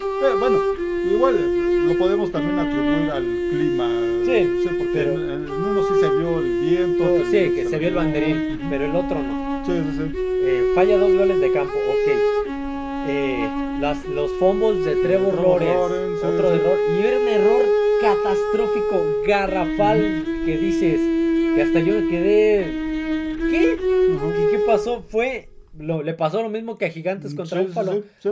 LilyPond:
\new Staff \with { instrumentName = "viola" } { \time 4/4 \tempo 4 = 77 g'4 f'2 d'4 | f'2. g'4 | f'2 dis'4 cis'4~ | cis'4 fis'2 gis'4 |
cis'2 fis'2 | gis'1~ | gis'4 dis'4 e'2~ | e'4 dis'4 e'8 fis'8 gis'4 | }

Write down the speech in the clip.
Eh, bueno, igual lo podemos también atribuir al clima. Sí, porque en, uno sí se vio el viento. sí, que se, vio el banderín, pero el otro no. Sí, sí, sí. Eh, falla dos goles de campo, ok. Eh, las, los fumbles de Trevor, Lawrence, otro error. Y era un error catastrófico, garrafal, que dices, que hasta yo me quedé, ¿qué? ¿Qué, pasó? Fue, lo, le pasó lo mismo que a Gigantes contra Buffalo.